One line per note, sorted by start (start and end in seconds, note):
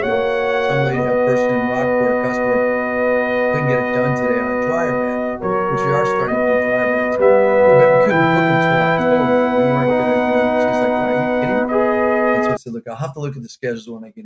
0.00 7.16 F#4
0.00 0.90 C#5
0.00 0.92 F#5
0.07 0.92 A#3
0.92 5.40 B3
0.92 5.40 B4
0.92 5.40 D#5
5.40 6.29 F#3
5.40 6.29 A#4
5.40 6.27 C#5
6.27 7.18 B3
6.27 12.57 B4
6.27 7.17 D#5
7.18 7.63 G3
7.18 8.08 B3
7.18 8.09 E5
7.64 8.09 F#3
8.09 8.97 E3
8.09 9.88 E4
8.09 8.97 G5
8.97 12.55 B3
8.97 11.66 F#5
9.89 11.68 D#4
11.68 12.57 G#4
11.68 12.57 D#5